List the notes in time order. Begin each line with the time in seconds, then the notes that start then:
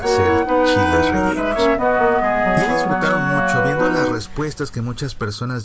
0.00 A#3 F#4 C#5 F#5
0.24 E4
0.44 B3 D#4 B4
0.88 E3
1.12 F#3 A#4
1.35 G#3 B4 E5
1.54 A#3 C#4 C#5
1.76 B3 F#4 D#5
1.98 A#3
2.20 G#3 G#4
2.44 F#3
2.66 E3 C#5
2.86 F#3 F#4
3.31 A#3
3.54 B4
3.74 B2 D#4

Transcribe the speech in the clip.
hacer chiles rellenos. Y he disfrutado mucho viendo las respuestas que muchas personas